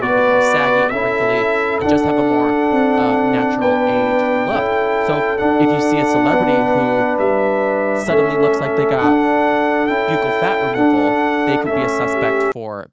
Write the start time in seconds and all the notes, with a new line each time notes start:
0.00 B3 F#4 B4 D5
0.89 C#4 E4 A4 E5
1.80 D4 F#5
2.71 C4
3.59 B3 B4 G5
4.51 C#4 E4 A4
5.37 D4 F#5
6.25 B3 B4
7.18 G3 E5
8.07 A3 C#4 A4
8.97 D4 F#5
9.86 C#4 E4 G5
10.74 D4 F#5
11.65 A3 C#4 E5
12.12 G4